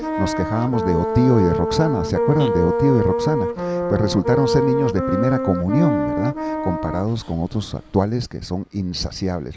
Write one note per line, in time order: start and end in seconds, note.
0.00 0.70 D#4
0.70 2.11 A3
2.13 3.54 A#3
3.55 4.23 F3
4.23 4.93 A#3
4.94 5.64 C4
5.66 6.34 D4
6.34 7.05 D#4